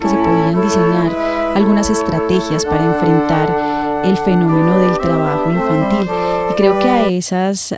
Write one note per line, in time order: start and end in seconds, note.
0.00 0.52 A2
0.00 0.52 C#4
0.00 0.54 E4
0.00 0.53 A4
0.52 1.04 A3
0.52 2.62 E4
0.52 1.05 A4
0.52 1.07 C#5
1.04 1.56 G#3
1.04 1.58 B4
1.04 1.58 E5
1.57 2.63 A3
1.57 4.48 A4
1.57 2.63 C#5
2.63 4.47 D3
2.63 5.00 D4
2.63 4.47 F#5
4.48 4.98 B3
4.48 5.52 G4
4.48 4.98 D5
4.98 5.23 C4
4.98 5.27 C4
4.98 6.04 E5
5.23 5.49 B3
5.23 5.52 D4
5.52 5.78 A3
5.52 6.05 C4
5.52 6.57 C5
5.78 6.05 G3
6.05 6.59 F3
6.05 6.57 A4
6.05 7.10 D5
6.57 7.10 G3
6.57 7.10 G4
6.57 7.10 B4